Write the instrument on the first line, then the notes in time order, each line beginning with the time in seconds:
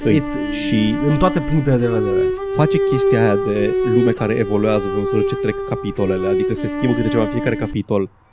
viola
0.00 D4
1.80 F#4
2.36 G4
3.54 F#4
4.17 G4
5.96 F#4
6.55 D4